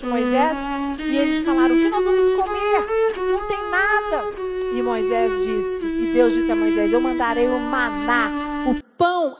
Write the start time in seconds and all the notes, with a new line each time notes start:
0.03 B3
0.48 C#4
0.98 D#4
1.44 E4
1.92 F#4
2.46 G#4
2.88 A4
3.16 F#4
3.37 G#4
4.37 F#4
5.80 E4
7.26 D4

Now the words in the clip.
de Moisés, e eles falaram: o que nós vamos comer? Não tem nada. E Moisés disse, e Deus disse a Moisés: Eu mandarei o maná. O pão